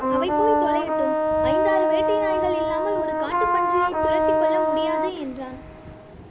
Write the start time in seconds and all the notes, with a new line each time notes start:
0.00 C4
0.26 D4
0.87 D#4
3.31 F4
3.91 D#4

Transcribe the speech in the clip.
அவை போய் தொலையட்டும். ஐந்தாறு வேட்டை நாய்கள் இல்லாமல் ஒரு காட்டுப்பன்றியை துரத்தி கொள்ள முடியாது என்றான்.